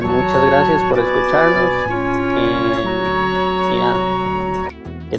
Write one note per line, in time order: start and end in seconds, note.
0.00 0.95 F#3
0.00 1.87 F#4
0.00 0.94 C#5
0.00 0.92 A5
0.92 1.89 B3
0.92 1.88 D5
0.92 2.79 G#5
1.87 2.82 C#4
1.87 2.81 F4
1.87 4.70 C#5
2.82 4.70 F#3
2.82 4.70 F#4
2.82 4.70 A#5